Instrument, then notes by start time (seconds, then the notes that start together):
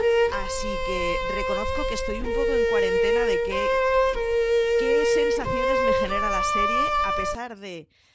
viola
0.00 A#4
0.30 C5
2.24 A#4
3.50 C5
4.14 A#4
5.44 C5
6.09 D5